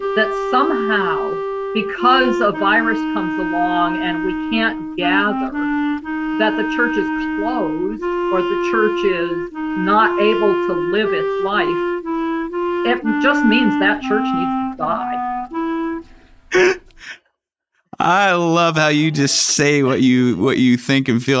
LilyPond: \new Staff \with { instrumentName = "clarinet" } { \time 4/4 \tempo 4 = 120 g'1 | f'4 dis'2.~ | dis'2 d'8 c'8 d'4 | dis'1 |
f'2. dis'4 | f'2 g'4 f'4 | e'4 f'4 d'2 | c'4. b16 a16 b4 e'4 | }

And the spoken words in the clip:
that somehow, because a virus comes along and we can't gather, that the church is closed or the church is not able to live its life, it just means that church needs to die. I love how you just say what you what you think and feel.